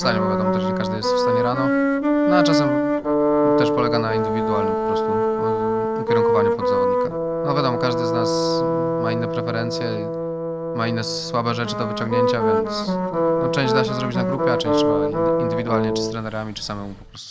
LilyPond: \new Staff \with { instrumentName = "bassoon" } { \time 4/4 \tempo 4 = 119 fis2 b4 cis'4 | d'2 d2 | a1 | ais4 b4 e2~ |
e1~ | e2. gis4 | b8 a8 gis8 fis8 e4 a8 gis8 | fis8 e8 d4 e4 a,4 | }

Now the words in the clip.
stanie, bo wiadomo też, nie każdy jest w stanie rano. No a czasem też polega na indywidualnym po prostu e, ukierunkowaniu pod zawodnika. No wiadomo, każdy z nas ma inne preferencje ma inne słabe rzeczy do wyciągnięcia, więc no, część da się zrobić na grupie, a część trzeba indywidualnie, czy z trenerami, czy samemu po prostu